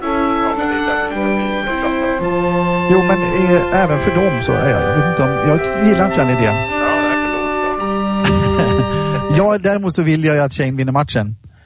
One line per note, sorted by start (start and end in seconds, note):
0.00 0.56 C#4
0.00 0.56 E4
0.00 1.13 A4
0.00 0.56 E5
0.56 1.67 D4
0.56 1.11 D4
0.56 1.10 F#5
1.10 1.66 G3
1.10 1.64 B4
1.10 2.21 G5
1.64 2.20 C4
1.64 2.21 E4
1.64 4.42 C5
2.20 3.31 F3
2.20 3.87 F4
2.20 3.88 A5
3.35 3.90 F4
3.88 4.45 E4
3.88 7.22 G4
3.88 6.09 G5
4.46 5.57 B3
4.46 5.56 D5
5.56 6.67 C4
5.56 6.67 E5
6.09 7.76 A5
6.67 7.78 D4
6.67 9.46 D5
7.22 7.78 F#4
7.78 9.44 G3
7.78 9.44 G4
7.78 9.46 A#5